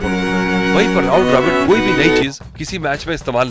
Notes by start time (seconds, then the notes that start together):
0.00 F#3 C#4 A#4 F#5
1.10 B3 F#4 D#5
1.39 C#4 E5
1.68 B2 D#4 B4 F#5
1.99 A4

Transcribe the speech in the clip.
पर उतरते थे। वहीं पर राहुल द्राविड कोई भी नई चीज़ किसी मैच में इस्तेमाल